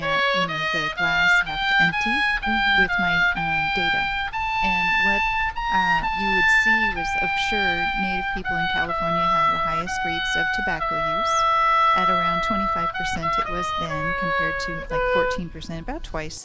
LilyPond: \new Staff \with { instrumentName = "oboe" } { \time 4/4 \tempo 4 = 125 cis''4 dis''4 f''4 g''4 | gis''4 g''4 f''4 g''4~ | g''4 a''2~ a''8 ais''8~ | ais''8 a''2 g''4.~ |
g''4. fis''4 e''4.~ | e''8 fis''2 e''4.~ | e''2. fis''8 e''8 | dis''4 cis''2 b'4 | }